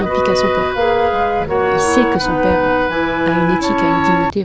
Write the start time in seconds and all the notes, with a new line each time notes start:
0.00 B3 B4 D#5
0.06 F#4
0.74 A#3 G#4 F5
1.11 G#3
1.46 A#3 F#4 C#5 F#5
1.82 E4
2.18 B3 D#4 B4
2.88 E3 E4 G#5
3.59 C#4 C#5 A5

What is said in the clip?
un pic à son père. il sait que son père a, une éthique, a une dignité,